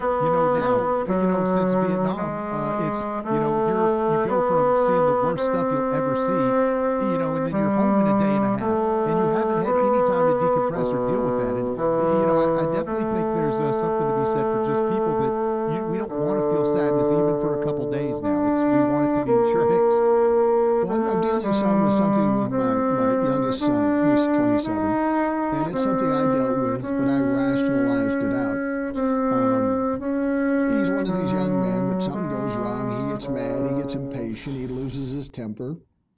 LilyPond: \new Staff \with { instrumentName = "bassoon" } { \time 4/4 \tempo 4 = 56 b4 fis4 gis4 a4 | b4 c'2 g4 | a4 b4 b,4 e4 | a2. d4~ |
d4 d'4 ais4. a8 | g4 c'4 d'4 dis'4 | c'4 cis'2 c'4 | cis'4 fis4 gis4 cis4 | }